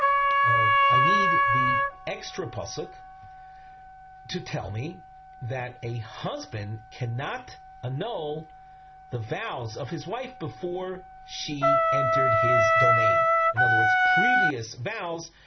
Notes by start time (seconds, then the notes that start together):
0.00 C#5
1.89 F#5
11.61 E5
13.56 F#5